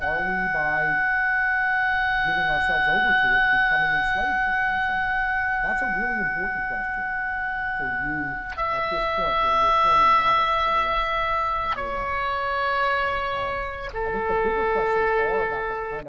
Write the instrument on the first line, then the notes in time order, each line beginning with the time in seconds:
oboe
0.00 F#5
8.56 E5
11.75 C#5
13.93 A4